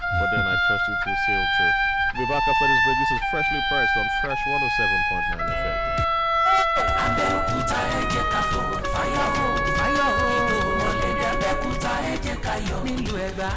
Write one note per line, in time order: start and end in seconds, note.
0.00 1.06 F5
1.06 2.13 G5
2.14 3.21 A5
3.21 4.28 G5
4.29 5.36 G#5
5.38 7.75 E5
7.75 8.82 D#5
8.82 12.03 C#5